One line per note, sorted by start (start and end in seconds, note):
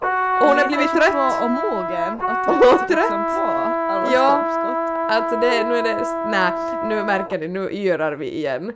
0.02 0.72 F#4
0.72 2.18 E4
2.20 2.91 F#4
2.91 7.30 E4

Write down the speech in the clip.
och hon har blivit är 22 trött. och mogen och Och trött, trött. Liksom på alla Ja. stolpskott. Alltså det, nu är det, nej, nu märker ni, nu yrar vi igen.